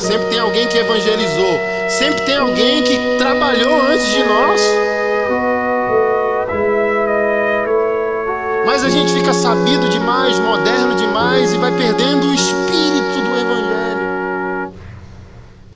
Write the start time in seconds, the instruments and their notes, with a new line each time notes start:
0.00 tuba F#3, trombone F#4, horn A#4, trumpet D#5
1.18 trumpet E5
2.35 tuba B3, horn B4, trumpet D#5
4.12 trombone G#4
4.42 tuba G#3
5.28 tuba B3, trombone F#4
5.87 tuba A3
6.48 tuba G#3, trombone E4, trumpet E5
7.06 trumpet D#5
7.64 tuba A3, trumpet C#5
8.25 trombone F#4, horn A4
8.83 tuba F3, trombone C#4, horn G#4
9.44 trumpet B4
10.00 tuba F#3, horn F#4, trumpet A#4
11.18 tuba F3, horn G#4, trumpet G#4
12.36 tuba F#3, horn F#4, trumpet A#4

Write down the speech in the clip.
sempre tem alguém que evangelizou, sempre tem alguém que trabalhou antes de nós. Mas a gente fica sabido demais, moderno demais e vai perdendo o espírito do Evangelho.